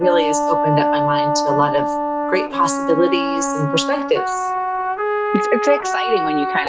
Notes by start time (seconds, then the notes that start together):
0.00 D4
2.50 C#4
4.14 F#4
4.97 G#4
5.82 F#4